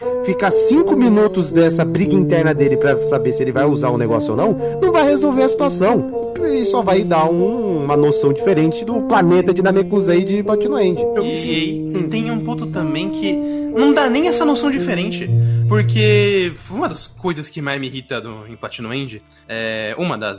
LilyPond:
\new Staff \with { instrumentName = "tuba" } { \time 4/4 \tempo 4 = 118 b4 a8 g8 fis4 e4 | d4 a2 d4 | d'8 c'8 ais8 a8 g8 a8 f8 c'8 | ais8 a8 g8 f4 ais4 a8~ |
a8 ais4 c'4 f4 g8~ | g8 gis4 ais4 dis4.~ | dis4 dis'4 d'4 a4 | ais4 f4 ais,2 | }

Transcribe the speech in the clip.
Ficar cinco minutos dessa briga interna dele para saber se ele vai usar o negócio ou não, não vai resolver a situação. E só vai dar um, uma noção diferente do planeta de Namekusei de Platino End. E, e tem um ponto também que não dá nem essa noção diferente. Porque uma das coisas que mais me irrita no, em Platino End, é, uma das,